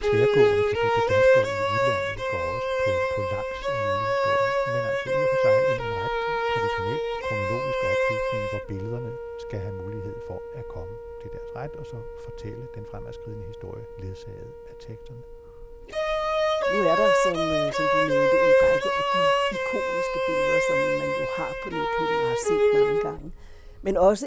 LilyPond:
\new Staff \with { instrumentName = "violin" } { \time 4/4 \tempo 4 = 83 gis'4 ais'8 c''8 cis''4 c''4~ | c''4 cis''2 c''4 | ais'2 c''2 | ais'1~ |
ais'1~ | ais'2 dis''4 cis''4 | dis''8 cis''8 c''4 cis''4 c''4~ | c''2 ais'4 gis'4 | }